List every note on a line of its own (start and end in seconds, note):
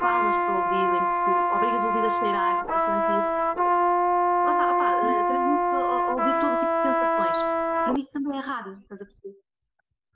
0.00 2.65 F4
2.68 3.56 E4
3.56 6.17 F4
6.17 7.93 E4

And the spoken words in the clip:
falas para o ouvido, em que tu obrigas o ouvido a cheirar, a sentir. Está, opá, uh, transmite ao ouvido todo tipo de sensações. Para mim isso também é rádio, estás a perceber?